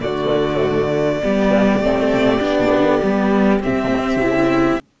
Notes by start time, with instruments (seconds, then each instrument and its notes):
0.00 cello D3, viola A3, violin F#4 D5
1.22 cello G3, viola B3, violin G4
1.79 cello A3, viola C4
2.40 cello B3, viola D4
3.02 cello G3, viola B3
3.59 cello C4, viola C4, violin E5
4.21 viola E4